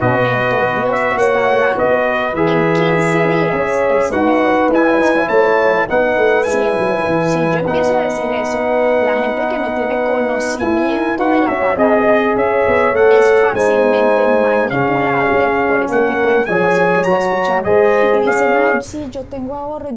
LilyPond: <<
  \new Staff \with { instrumentName = "trumpet" } { \time 4/4 \tempo 4 = 102 dis''4. e''8 fis''4 dis''4 | e''2. fis''4 | gis''4 a''4 fis''4 gis''4~ | gis''4 fis''2.~ |
fis''2 gis''4 fis''8 e''8 | dis''4 e''4 fis''4 gis''4~ | gis''4 f''2 fis''4 | gis''4 ais''4 dis''4 f''4 | }
  \new Staff \with { instrumentName = "horn" } { \time 4/4 b'2 cis''4 b'4~ | b'2 cis''4 b'4~ | b'4 cis''4 b'2~ | b'1~ |
b'2~ b'8 ais'8 b'8 cis''8 | dis''4 cis''2 c''4~ | c''4 gis'2 ais'4 | cis''2 c''4 cis''4 | }
  \new Staff \with { instrumentName = "trombone" } { \time 4/4 fis'1 | gis'2. fis'4 | e'8 dis'16 e'4~ e'16 dis'4 e'4~ | e'4 dis'2.~ |
dis'2 e'4 fis'4 | gis'2 a'4 dis'4~ | dis'4 cis'2. | gis'4 fis'4 gis'2 | }
  \new Staff \with { instrumentName = "tuba" } { \time 4/4 b,4 b4 ais4 b4 | e2 cis'4 dis'4 | e'4 a4 b8 a8 gis8 fis8 | e4 b2.~ |
b2 e'4 dis'8 cis'8 | c'4 cis'8 b8 a4 gis4~ | gis4 cis4 cis'4 ais4 | f4 fis4 gis4 cis'4 | }
>>